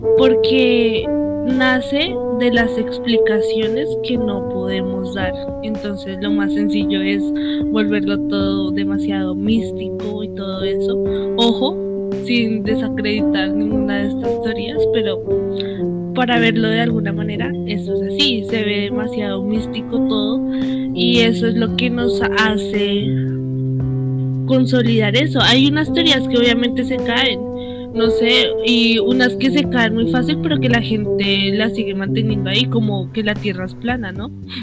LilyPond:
\new Staff \with { instrumentName = "tuba" } { \time 4/4 \tempo 4 = 58 a4 d'8 cis'8 b4 a4 | b4 cis'4 d'2~ | d'4~ d'16 fis4 g4.~ g16~ | g16 c'8 d'8 c'8 ais8 a8 g8 f8 e16~ |
e8. f8 g4 b4 c'8.~ | c'16 f4 g4 c4.~ c16~ | c4 c'4 b4 a4 | g8 f8 e8 c8 g4 c4 | }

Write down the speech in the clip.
porque nace de las explicaciones que no podemos dar. Entonces lo más sencillo es volverlo todo demasiado místico y todo eso. Ojo, sin desacreditar ninguna de estas teorías, pero para verlo de alguna manera, eso es así, se ve demasiado místico todo y eso es lo que nos hace consolidar eso. Hay unas teorías que obviamente se caen no sé, y unas que se caen muy fácil, pero que la gente las sigue manteniendo ahí, como que la tierra es plana, ¿no?